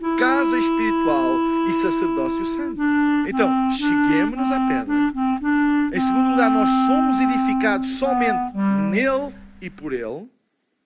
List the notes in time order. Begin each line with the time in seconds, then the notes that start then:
0.00 E4
2.75 D4
3.28 C4
3.78 D4
4.32 C4
4.85 D4
5.12 C4
5.40 D4
5.92 C4
8.00 B3
8.51 G3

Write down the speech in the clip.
casa espiritual e sacerdócio santo. Então, cheguemos-nos à pedra. Em segundo lugar, nós somos edificados somente nele e por ele.